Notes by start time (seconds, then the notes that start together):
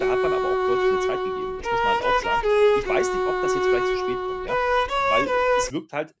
0.00 F#4
1.63 A#4
2.02 B4
2.22 A#4
2.43 G#4
2.85 F#4
4.47 B4
4.88 C#5
5.26 B4